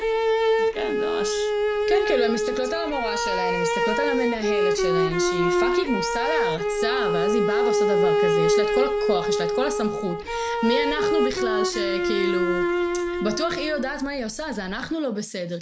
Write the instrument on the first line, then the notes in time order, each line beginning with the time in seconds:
violin
0.00 A4
0.74 G#4
2.91 A#4
4.41 G#4
4.78 F#4
5.11 F4
5.86 A#4
6.57 G#4
10.26 A#4
10.96 G#4
11.36 F#4
11.72 F4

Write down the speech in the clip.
כן, זה ממש... כן, כאילו, הן מסתכלות על המורה שלהן, הן מסתכלות על המנהלת שלהן, שהיא fucking מושא להערצה, ואז היא באה ועושה דבר כזה, יש לה את כל הכוח, יש לה את כל הסמכות. מי אנחנו בכלל שכאילו... בטוח היא יודעת מה היא עושה, זה אנחנו לא בסדר.